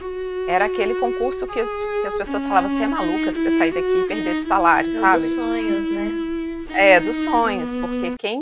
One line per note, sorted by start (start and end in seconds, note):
0.00 1.48 F#4
1.48 2.22 G#4
2.26 2.96 C#4
2.96 3.33 D#4
3.35 3.71 E4
3.71 4.08 F#4
4.09 4.44 D#4
4.44 6.66 E4
6.69 7.42 D#4
7.42 8.16 B3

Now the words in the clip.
Era aquele concurso que, que as pessoas falavam, você é maluca se você sair daqui e perder esse salário, é sabe? dos sonhos, né? É, dos sonhos, porque quem